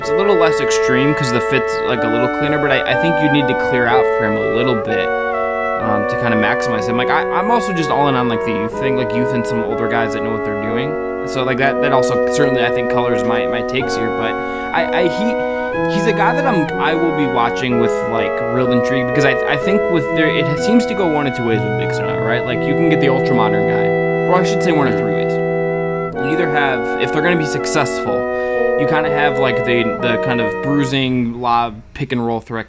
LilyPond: <<
  \new Staff \with { instrumentName = "trumpet" } { \time 4/4 \tempo 4 = 62 e''2 fis''4 g''8 fis''8 | e''4 fis''8 e''8 d''4 cis''4~ | cis''4 b'4 e''2 | dis''2~ dis''16 fis''4.~ fis''16~ |
fis''16 gis''4 fis''4 e''4 dis''8.~ | dis''16 e''4 fis''4. e''4~ e''16~ | e''2. fis''4~ | fis''8 e''8 dis''4 e''4 dis''4 | }
  \new Staff \with { instrumentName = "horn" } { \time 4/4 cis''2 d''4. b'8 | cis''2~ cis''8 b'4. | ais'4 gis'2 fis'4~ | fis'2.~ fis'16 b'8.~ |
b'4~ b'16 ais'4 b'8 cis''8 b'8.~ | b'2~ b'16 a'4 g'8.~ | g'2. fis'4~ | fis'2 b'4 ais'4 | }
  \new Staff \with { instrumentName = "trombone" } { \time 4/4 a'2. d'4 | a'8 g'8 fis'2.~ | fis'8 e'8 dis'4 cis'2 | b2~ b16 cis'4 dis'8.~ |
dis'16 e'8 dis'8 cis'4 gis'4 fis'8.~ | fis'16 e'2 dis'4 b8.~ | b2. cis'4~ | cis'4 b2 dis'4 | }
  \new Staff \with { instrumentName = "tuba" } { \time 4/4 a2 d'8 cis'8 b4 | a4 ais4 b4 fis4~ | fis4 gis4 cis'4 ais4 | b2~ b16 ais4 b8.~ |
b16 e4 fis4 gis8 ais8 b8 a16~ | a16 gis8 e8 b4 b,4 e8.~ | e2. ais4~ | ais4 b8 ais8 gis4 fis4 | }
>>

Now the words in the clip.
It's a little less extreme because the fit's like a little cleaner, but I, I think you need to clear out for him a little bit um, to kind of maximize him. Like I, I'm also just all in on like the youth thing, like youth and some older guys that know what they're doing. So like that that also certainly I think colors my my takes here, but I I he he's a guy that I'm I will be watching with like real intrigue because I I think with there it seems to go one of two ways with bigs now, right? Like you can get the ultra modern guy, or I should say one of hmm. three ways. You either have if they're going to be successful, you kind of have like the the kind of bruising lob pick and roll threat,